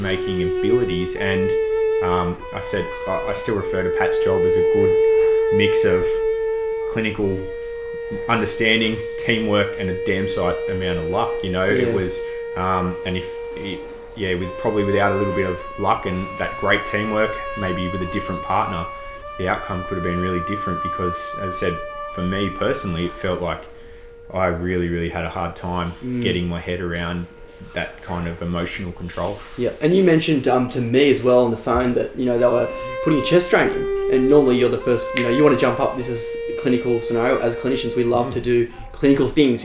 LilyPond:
\new Staff \with { instrumentName = "viola" } { \time 4/4 \tempo 4 = 50 fis'4 a'4 b'4 a'4~ | a'2 ais'2~ | ais'1 | c''4 cis''2. |
d''2.~ d''8 ais'8~ | ais'1~ | ais'2. c''4 | g'4 c''4 ais'2 | }